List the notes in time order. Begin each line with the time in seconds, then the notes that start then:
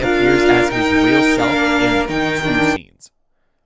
0.00 D4 F4 A#4 F5
0.70 D#4 G5
1.37 A#3 D4 F5
2.08 D#3 D#4 G5
2.45 D4